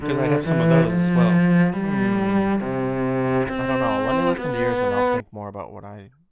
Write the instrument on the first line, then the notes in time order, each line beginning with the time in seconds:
cello
0.00 D3
0.45 E3
0.88 F3
1.73 G3
2.60 C3
3.48 C4
4.37 B3